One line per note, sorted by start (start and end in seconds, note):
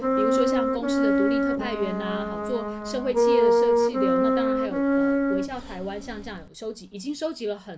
0.00 0.78 C4
0.81 1.58 C#4
1.58 3.13 G#3
3.13 3.91 A#3
3.92 4.69 C4
4.69 5.47 C#4